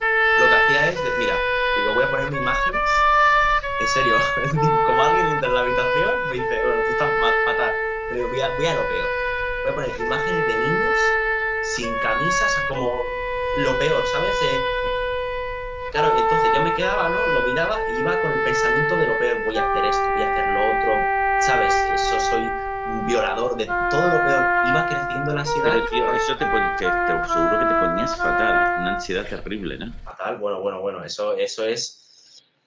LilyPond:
\new Staff \with { instrumentName = "oboe" } { \time 4/4 \tempo 4 = 66 a'4 b'4. cis''8 d''4 | cis''4 a'4 b'4 a'4~ | a'4 b'2 a'4~ | a'4 cis''4 b'2~ |
b'4. a'4 b'4 a'8~ | a'4. g'2~ g'8~ | g'2 f'2 | ais'8 a'8 g'8 f'8 e'4 f'4 | }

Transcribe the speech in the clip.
Lo que hacía es, mira, digo, voy a ponerme imágenes. En serio, como alguien entra en la habitación, me dice, bueno, tú estás fatal. Pero voy a, voy a lo peor. Voy a poner imágenes de niños sin camisas, como lo peor, ¿sabes? Eh, Claro, entonces yo me quedaba, ¿no? Lo miraba y iba con el pensamiento de lo peor, voy a hacer esto, voy a hacer lo otro, ¿sabes? Eso soy un violador de todo lo peor. Iba creciendo la ansiedad. Pero, tío, eso te, te, seguro que te ponías fatal, una ansiedad terrible, ¿no? Fatal, bueno, bueno, bueno, eso, eso es,